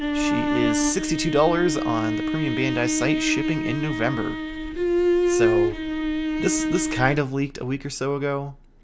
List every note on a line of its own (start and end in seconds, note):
0.00 0.94 D4
0.94 4.75 D#4
4.75 5.71 F4
5.72 7.15 D#4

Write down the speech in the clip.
She is sixty-two dollars on the premium Bandai site, shipping in November. So, this this kind of leaked a week or so ago.